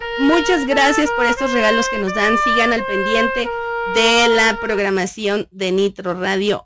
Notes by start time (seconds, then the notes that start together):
0.00 A#4
0.69 A4
1.03 A#4
1.36 C5
2.06 D5
2.76 C5
3.44 A#4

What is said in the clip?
Muchas gracias por estos regalos que nos dan. Sigan al pendiente de la programación de Nitro Radio.